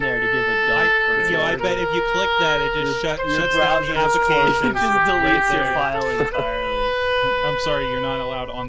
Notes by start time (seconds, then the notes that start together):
0.00 A4
1.59 A#4
3.17 C5
3.95 A#4
4.74 G4
5.93 A4
6.32 B4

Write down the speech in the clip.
there to give a dump I, for. yo, I bet if you click that, it just Your- shut, your shuts down the browser just application. it just Right deletes your file entirely. I'm sorry, you're not allowed on